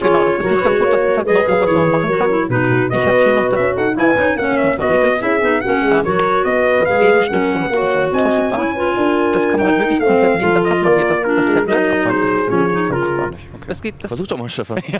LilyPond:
<<
  \new Staff \with { instrumentName = "trumpet" } { \time 4/4 \tempo 4 = 144 cis''2. dis''8 f''8 | cis''2 b'4 dis''4~ | dis''8 e''8 fis''8 gis''4 fis''8 e''8 dis''8~ | dis''8 e''4 fis''4 cis''4 dis''8~ |
dis''8 f''4 fis''2 gis''8~ | gis''2. g''4 | f''4. dis''8 d''4 ais'4 | dis''4 c''4 cis''4 ais'4 | }
  \new Staff \with { instrumentName = "horn" } { \time 4/4 gis'4 ais'8 b'8 cis''4 b'4~ | b'4 ais'4 fis'4 b'4~ | b'4 a'8 b'4 cis''4 b'8~ | b'8 gis'4 fis'8 gis'8 ais'4 b'8~ |
b'4. ais'8. b'16 cis''4 dis''8~ | dis''8 cis''8 b'8 ais'2~ ais'8 | c''4 a'4 ais'4 f'4 | ais'4 gis'2. | }
  \new Staff \with { instrumentName = "clarinet" } { \time 4/4 f'4 fis'2 gis'4~ | gis'4 fis'8 e'8 dis'4 fis'4~ | fis'4. e'8 dis'8 cis'4 fis'8~ | fis'8 e'8 dis'8 cis'4 fis'4.~ |
fis'8 gis'4 cis'4 fis'4.~ | fis'8 e'8 f'2 dis'4 | c'4 f'2 d'4 | dis'2 cis'8 dis'8 f'4 | }
  \new Staff \with { instrumentName = "tuba" } { \time 4/4 cis'4 fis8 gis8 ais4 gis8 fis8 | e4 fis4 b,4 b4~ | b8 cis'8 dis'8 e'8 cis'8 ais4 b8~ | b8 cis'8 b8 ais8 gis8 fis4 b8~ |
b8 gis4 fis4 ais4 c'8~ | c'8 cis'4 d'4. dis'4 | a4 f4 ais4. gis8 | fis2 f4 cis4 | }
>>